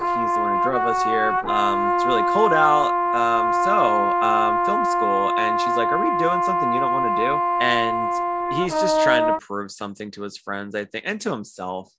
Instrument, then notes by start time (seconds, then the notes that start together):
trombone
0.00 F4
0.72 F#4
1.46 F4
8.69 D#4